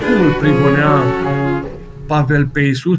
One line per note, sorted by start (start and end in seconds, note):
0.00 0.40 D4
0.00 0.20 F4
0.00 0.21 G#4
0.00 0.41 B4
0.20 0.41 F#4
0.20 0.42 F#4
0.40 0.81 F3
0.40 1.65 C#4
0.40 0.83 G#4
0.40 0.82 C#5
0.82 1.23 F#3
0.82 1.43 F#4
0.82 1.23 A4
1.23 1.64 C#3
1.23 1.64 G#4
1.43 1.63 F4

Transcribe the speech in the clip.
Cum îl prigonea Pavel pe Iisus,